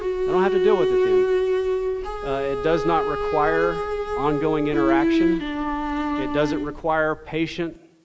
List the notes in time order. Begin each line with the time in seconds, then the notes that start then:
0.00 F#4
2.04 G#4
4.73 E4
5.39 D4